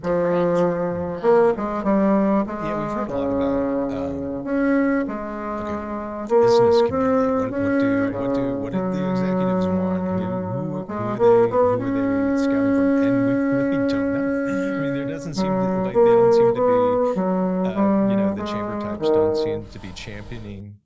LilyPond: \new Staff \with { instrumentName = "bassoon" } { \time 4/4 \tempo 4 = 98 f2 ais8 gis8 g4 | gis4 cis2~ cis16 cis'8.~ | cis'16 gis2 ais4 c'8.~ | c'16 cis'4 cis4 fis4.~ fis16~ |
fis4.~ fis16 gis8 ais8 b8 cis'8.~ | cis'1~ | cis'4 fis4 ais4 b4 | fis4 g4 gis4 dis4 | }